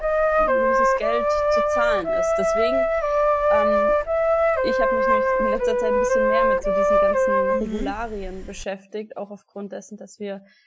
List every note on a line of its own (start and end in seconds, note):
0.00 0.47 D#5
0.47 0.98 C5
1.00 2.02 D5
2.03 3.01 E5
3.01 4.03 D5
4.06 4.56 E5
4.56 5.57 C5
5.58 6.09 B4
6.09 6.60 C5
6.63 7.13 D5
7.13 7.63 C5